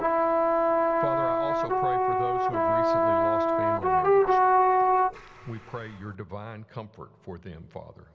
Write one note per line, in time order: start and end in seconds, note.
0.00 1.69 E4
1.69 2.53 F#4
2.53 3.81 E4
3.82 4.03 F#4
4.04 4.25 G4
4.27 5.12 F#4